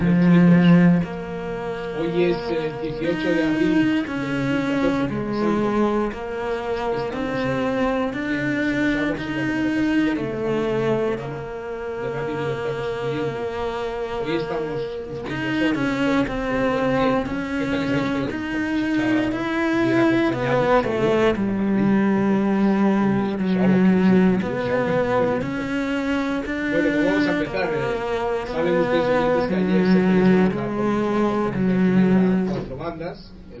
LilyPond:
\new Staff \with { instrumentName = "cello" } { \time 4/4 \tempo 4 = 59 f4 ais2 dis'4 | cis'4 gis4 ais4 c'4 | d'4 dis'4 a4 ais4~ | ais2. dis'8 cis'8 |
c'4 cis'4 dis'4 e'4 | b8 a8 g2 fis4 | b4 cis'4 d'4 ais4 | b4 fis4 gis4 fis4 | }